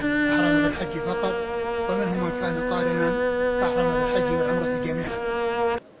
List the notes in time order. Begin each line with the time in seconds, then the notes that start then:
0.00 D4
0.73 A#3
2.14 B3
5.07 A#3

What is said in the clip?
أحرم بالحج فقط ومنهم من كان قارنا أحرم بالحج والعمرة جميعا.